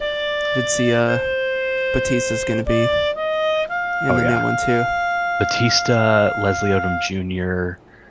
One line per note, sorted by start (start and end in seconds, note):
0.00 1.03 D5
1.06 2.64 C5
2.65 3.14 D5
3.14 3.67 D#5
3.68 7.10 F5